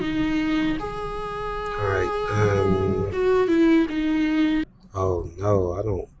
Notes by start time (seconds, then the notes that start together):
0.00 D#4
0.79 G#4
3.12 F#4
3.48 E4
3.89 D#4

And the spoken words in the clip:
All right. Um. Oh no, I don't.